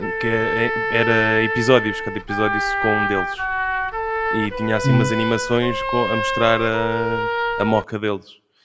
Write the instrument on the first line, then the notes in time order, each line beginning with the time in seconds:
oboe
0.00 A4
2.27 G4
3.36 F#4
3.91 A4
4.50 B4
5.61 C5
6.72 A#4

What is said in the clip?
que é, é, era episódios, cada episódio com um deles. E tinha assim umas animações com, a mostrar a, a moca deles.